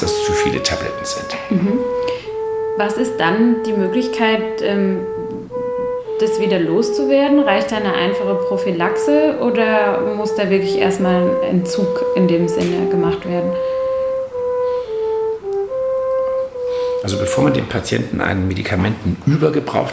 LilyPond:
\new Staff \with { instrumentName = "horn" } { \time 4/4 \tempo 4 = 109 gis'4 cis''2 b'4 | a'1~ | a'2 b'4 a'4 | gis'4 cis''4 b'2 |
a'4 b'4. a'8 g'4 | c''4 b'4. a'8 g'4 | c''2 b'4 a'4 | g'8 c''4. b'4 c''4 | }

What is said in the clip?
das zu viele Tabletten sind. Mhm. Was ist dann die Möglichkeit, ähm, das wieder loszuwerden? Reicht da eine einfache Prophylaxe oder muss da wirklich erstmal ein Entzug in dem Sinne gemacht werden? Also bevor man dem Patienten einen Medikamentenübergebrauch,